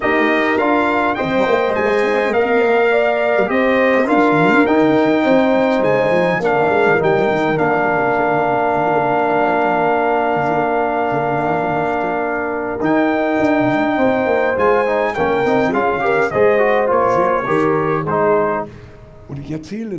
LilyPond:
<<
  \new Staff \with { instrumentName = "trumpet" } { \time 4/4 \tempo 4 = 103 dis''4 f''4 g''4 gis''4 | f''2 dis''4 f''4 | g''2 gis''4 f''4 | g''4 f''2.~ |
f''1~ | f''2 g''2~ | g''4 gis''4 g''4 f''4 | dis''4 cis''2 c''4 | }
  \new Staff \with { instrumentName = "horn" } { \time 4/4 ais'2 dis''2~ | dis''4 d''4 c''4 ais'4~ | ais'4 c''2 ais'4~ | ais'1~ |
ais'1~ | ais'1 | c''2 ais'4 gis'8 ais'8 | c''2 ais'4 gis'4 | }
  \new Staff \with { instrumentName = "trombone" } { \time 4/4 g'4 f'4 c''2 | ais'2 g'4 f'4 | dis'2. d'4 | dis'4 d'2.~ |
d'1~ | d'2 dis'2~ | dis'4 f'8 dis'8 cis'8 dis'8 f'8 g'8 | gis'8 fis'8 f'4 g'4 dis'4 | }
  \new Staff \with { instrumentName = "tuba" } { \time 4/4 dis'4 d'4 c'8 ais8 gis4 | ais2 c'4 d'4 | dis'4 c'4 gis8 f8 ais8 gis8 | g8 dis8 ais2.~ |
ais1~ | ais2 dis'4 d'4 | c'8 ais8 gis4 ais8 c'8 cis'4 | gis4 ais4 dis4 gis4 | }
>>